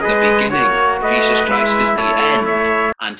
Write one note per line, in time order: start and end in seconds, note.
0.00 0.53 G#3
0.00 0.49 G#4
0.00 0.49 B4
0.00 0.48 D#5
0.49 1.01 A#3
0.49 1.47 F#4
0.49 0.97 C#5
0.49 1.00 C#5
1.01 1.47 A3
1.01 1.96 B4
1.01 1.50 D#5
1.47 1.95 G#3
1.47 2.93 E4
1.47 1.97 E5
1.96 2.93 A3
1.96 2.44 A4
1.96 2.45 C#5
2.45 2.93 C#5
2.45 2.93 E5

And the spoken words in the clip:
the beginning, Jesus Christ is the end, and